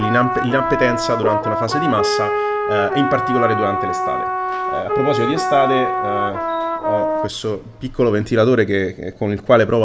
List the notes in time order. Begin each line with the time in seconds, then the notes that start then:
0.00 F#4
0.50 E4
1.24 D#4
1.43 E4
1.70 F#4
1.96 G#4
2.90 F#4
4.88 G#4
5.35 F#4
6.34 E4
6.81 D#4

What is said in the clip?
l'inamp- l'inappetenza durante una fase di massa uh, e in particolare durante l'estate. Uh, a proposito di estate, uh, ho questo piccolo ventilatore che, con il quale provo